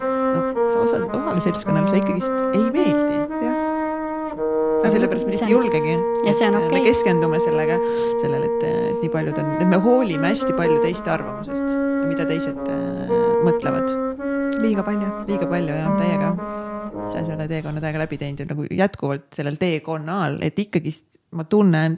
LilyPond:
\new Staff \with { instrumentName = "bassoon" } { \time 4/4 \tempo 4 = 110 c'4 ais4 gis4 g4 | c'4 d'4 dis'2 | dis2 ais2~ | ais1~ |
ais4 dis'4. cis'8 c'8 ais8 | gis4 cis'2 cis4 | ais4 c'4 cis'4 gis4 | cis4 g4 gis4 gis,4 | }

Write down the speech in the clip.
noh, sa osa, osale seltskonnale sa ikkagist ei meeldi. jah ja sellepärast me lihtsalt ei julgegi. ja see on okei okay.. me keskendume sellega, sellele, et, et nii paljud on, et me hoolime hästi palju teiste arvamusest ja mida teised äh, mõtlevad. liiga palju. liiga palju jah, täiega. ise selle teekonna täiega läbi teinud ja nagu jätkuvalt sellel teekonnal, et ikkagist ma tunnen